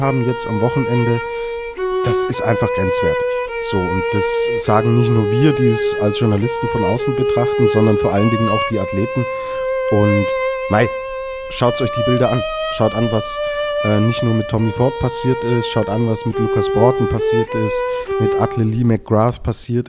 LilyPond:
\new Staff \with { instrumentName = "violin" } { \time 4/4 \tempo 4 = 103 ais'2. fis'4 | b'2 ais'2 | gis'2. ais'4 | gis'2 cis''4 c''4~ |
c''1 | d''4 dis''4 d''2~ | d''4 ais'2. | g'4. a'8 b'4 g'4 | }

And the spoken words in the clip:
haben jetzt am Wochenende, das ist einfach grenzwertig. So, und das sagen nicht nur wir, die es als Journalisten von außen betrachten, sondern vor allen Dingen auch die Athleten. Und Mai, schaut euch die Bilder an. Schaut an, was äh, nicht nur mit Tommy Ford passiert ist, schaut an, was mit Lucas Broughton passiert ist, mit Atle Lee McGrath passiert